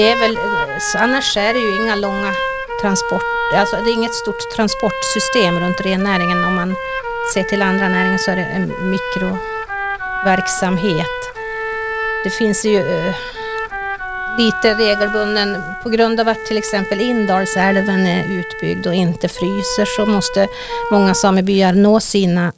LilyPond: \new Staff \with { instrumentName = "oboe" } { \time 4/4 \tempo 4 = 90 c''8 ais'8 gis'4 cis''4 c''4 | ais'2. c''4~ | c''4 d''4 c''8 ais'8 a'4~ | a'4 b'4 a'8 g'8 fis'4 |
b'4 a'2 b'4 | a'8 g'8 fis'2. | a'1~ | a'4 b'2 ais'4 | }